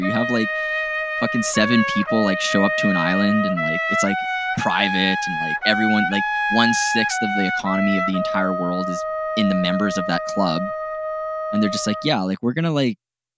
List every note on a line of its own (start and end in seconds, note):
0.01 1.53 D#5
1.53 2.04 C#5
2.06 3.56 D#5
3.56 4.06 E5
4.06 4.57 F#5
4.58 5.60 G#5
5.61 6.11 F#5
6.11 7.10 G#5
7.10 7.60 F#5
7.65 8.12 E5
8.12 12.18 D#5